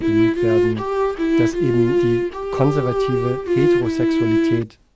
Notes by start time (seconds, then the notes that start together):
0.01 E4
0.35 F4
0.77 G4
1.17 E4
1.52 F4
2.32 G4
3.46 F4
3.83 E4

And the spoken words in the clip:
bemüht werden, dass eben die konservative Heterosexualität